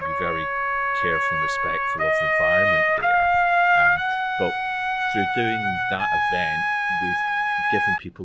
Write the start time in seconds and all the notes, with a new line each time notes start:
0.00 C#5
1.98 D#5
3.01 F5
3.97 F#5
5.99 G#5